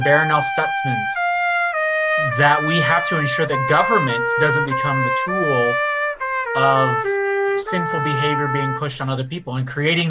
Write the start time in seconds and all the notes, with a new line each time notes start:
0.00 G5
1.15 F5
1.73 D#5
2.30 D5
3.51 C5
4.08 A#4
4.70 C5
5.27 D5
6.20 C5
6.45 A#4
6.75 A4
7.04 G4
7.66 A4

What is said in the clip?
Barronelle Stutzmans, that we have to ensure that government doesn't become the tool of sinful behavior being pushed on other people and creating